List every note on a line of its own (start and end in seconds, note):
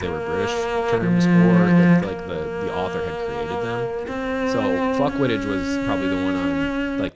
0.01 1.01 A#3
1.01 2.03 F3
2.03 4.07 A#3
4.07 5.08 C4
5.08 7.09 C#4